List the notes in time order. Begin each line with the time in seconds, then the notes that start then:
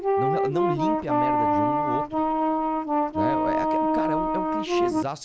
0.00 G4
0.50 F4
0.75 D#4
1.04 D4
2.08 D#4
2.84 D4
3.10 D#4
4.65 F4
4.90 D#4